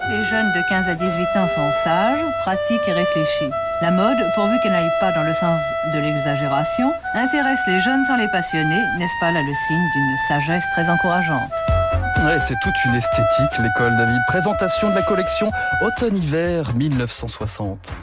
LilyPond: \new Staff \with { instrumentName = "clarinet" } { \time 4/4 \tempo 4 = 120 fis''2 e''2~ | e''4 d''2 e''4~ | e''1~ | e''2 fis''2~ |
fis''4 g''4 ais''4 a''4~ | a''4 g''2 e''4 | fis''4 g''4 e''4 fis''4~ | fis''4 e''2 fis''4 | }